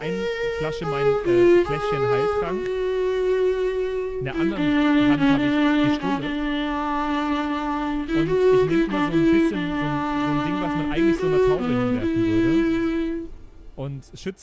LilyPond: \new Staff \with { instrumentName = "viola" } { \time 4/4 \tempo 4 = 145 ais'2 gis'4 f'4 | gis'2 fis'2~ | fis'2~ fis'8 e'8 d'4~ | d'8 cis'8 d'4. cis'8 d'4~ |
d'2.~ d'8 e'8 | fis'4 e'8 d'8 e'4 d'4~ | d'2~ d'8 e'8 fis'4 | b4 e'2. | }